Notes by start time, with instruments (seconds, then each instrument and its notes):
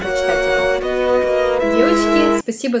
0.00 cello A#3, viola F#4, horn C#5, violin F#5
0.81 cello B3, horn B4, violin D#5
1.23 cello A#3
1.59 cello G#3, viola E4, violin E5
2.03 horn A#4